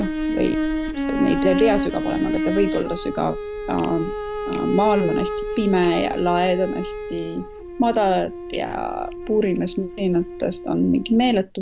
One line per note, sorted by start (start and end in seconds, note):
0.00 0.94 D#4
0.94 1.89 C#4
1.89 2.84 D#4
2.84 7.59 G#4
7.59 11.39 F4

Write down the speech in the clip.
noh või neid ei pea sügav olema, aga ta võib olla sügav äh,. Maal on hästi pime ja laed on hästi madalad ja puurimismasinatest on mingi meeletu